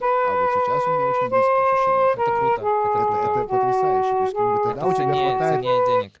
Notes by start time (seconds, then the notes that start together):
0.00 B4
1.30 C5
2.16 A#4
2.60 G#4
3.46 F#4
4.31 G#4
4.78 F#4
5.63 B4